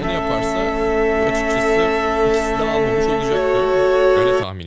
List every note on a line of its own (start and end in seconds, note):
0.00 4.43 A3
0.00 3.31 C#4
0.00 4.43 A4
0.00 3.33 E5
3.31 4.42 F#4
3.31 4.43 C#5